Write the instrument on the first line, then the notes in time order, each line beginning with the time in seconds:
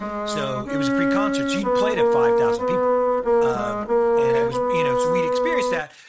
bassoon
0.00 G#3
0.65 C#4
1.62 B3
1.95 A#3
2.57 B3
3.24 A#3
3.53 G#3
3.87 A#3
4.50 B3